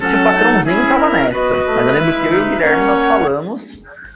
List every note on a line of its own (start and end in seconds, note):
0.00 0.64 F#3
0.00 0.34 C#4
0.00 0.65 A4
0.00 0.64 F#5
0.34 0.66 D#4
0.64 1.30 C#4
0.64 1.30 E4
0.64 0.97 G#4
0.64 1.30 E5
0.97 1.30 A#4
1.30 1.65 B3
1.30 1.96 F#4
1.30 2.62 B4
1.30 1.98 D#5
1.66 1.95 A3
1.95 2.60 G#3
1.95 2.29 E4
1.95 2.64 E5
2.29 2.62 D#4
2.60 3.26 A#3
2.60 3.28 C#4
2.60 3.28 C#5
2.60 3.28 F#5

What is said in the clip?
se o patrãozinho tava nessa, mas eu lembro que eu e o Guilherme nós falamos